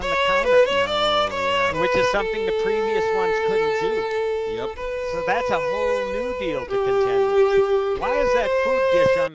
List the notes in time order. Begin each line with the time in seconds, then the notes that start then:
0.01 C#5
0.44 B4
0.65 C#5
0.86 D5
1.29 C#5
1.73 B4
2.16 A4
4.76 B4
6.67 G4
8.01 B4
8.43 C5